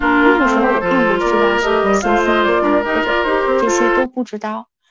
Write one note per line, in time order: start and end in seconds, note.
0.00 0.41 A#3
0.00 0.37 D4
0.00 0.61 F4
0.00 0.39 A#4
0.37 0.81 A3
0.37 0.78 C4
0.37 1.20 C5
0.62 0.80 G4
0.80 1.22 F3
0.80 1.62 F4
0.80 1.18 A4
1.18 1.63 A#3
1.18 2.00 A#4
1.18 1.60 D5
1.61 1.82 A3
1.61 2.02 G4
1.61 2.01 D#5
1.82 2.03 G3
2.01 2.44 A3
2.01 2.83 F4
2.01 2.62 C5
2.01 2.22 F5
2.24 2.43 D#5
2.43 2.61 A#3
2.43 2.84 D5
2.61 2.81 D4
2.61 3.63 A#4
2.84 3.04 D#4
2.84 3.03 G4
2.84 3.06 D#5
3.03 3.23 F4
3.03 3.25 F4
3.03 3.23 D5
3.23 3.45 D#4
3.23 3.65 G4
3.23 4.04 C5
3.45 3.64 C4
3.64 4.04 F4
3.64 4.05 F4
3.64 4.06 A4